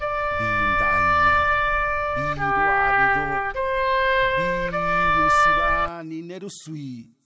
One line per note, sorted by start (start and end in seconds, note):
0.00 2.35 D5
2.36 3.54 G4
3.54 4.71 C5
4.71 5.88 D5